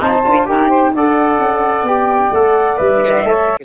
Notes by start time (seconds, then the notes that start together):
0.00 C4 D#4 C5 A5
0.24 D4 F4
0.45 D#4 G4 A#4 G5
0.68 C5
0.94 D4 A4 D5 F#5
1.38 C#4
1.82 B3 G4 G5
2.31 A3 A4 F#5
2.76 G3 B4 E5
3.23 A3 A4 C#5